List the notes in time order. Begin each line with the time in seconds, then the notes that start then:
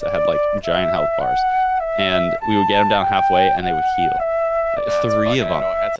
0.00 D5
0.63 E5
1.20 F#5
1.79 E5
2.40 A5
3.00 G5
3.60 F#5
4.19 E5
4.76 D5
5.38 E5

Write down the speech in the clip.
that had like giant health bars. And we would get them down halfway and they would heal. Like, That's three of them. anno- that's